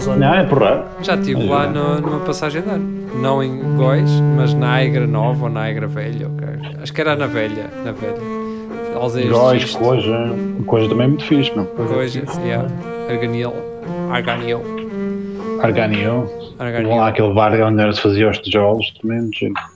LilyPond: \new Staff \with { instrumentName = "double bass" } { \time 4/4 \tempo 4 = 117 g4 fis4 g4 fis8 e8 | fis4 g4 a4 d4~ | d1~ | d2 d'4 c'8 ais8 |
a4 ais4 a4 ais8 a8 | g4 a4 ais4 dis4 | f4 ais2 f4 | ais8 a8 g4 a8 f8 ais4 | }